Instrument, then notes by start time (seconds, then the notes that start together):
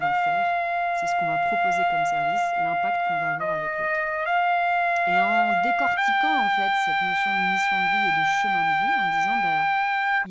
trumpet
0.00 F5
3.40 D#5
4.25 F5
5.97 G5